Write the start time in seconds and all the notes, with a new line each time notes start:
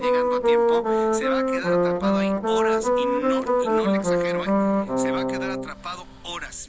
0.00 B3
0.42 A#3
0.82 A3
1.20 C4
1.63 F3
2.00 G3
2.41 A3
2.82 B3
3.21 C4
3.46 B3
3.64 A3
3.83 G3
4.03 F3
4.45 G3
4.86 C3